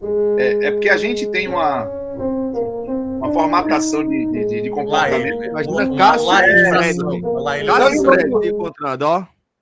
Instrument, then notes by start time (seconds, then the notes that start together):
tuba
0.01 G#3
1.45 C#4
2.19 C4
2.53 A#3
2.87 C4
3.23 D4
3.61 D#4
4.33 G#3
5.05 A#3
5.76 C4
6.12 A#3
6.51 F3
7.22 A#3
7.57 G#3
7.96 G3
8.32 G#3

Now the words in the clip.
é, é porque a gente tem uma, uma formatação de, de, de comportamento. Lá imagina uma, Cássio uma e Fred. Cássio e Fred encontrando, ó.